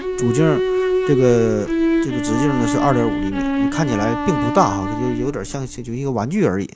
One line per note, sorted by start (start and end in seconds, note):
0.00 1.66 F#4
1.67 2.08 E4
2.09 3.32 D4
3.32 3.71 C#4
3.71 5.37 D4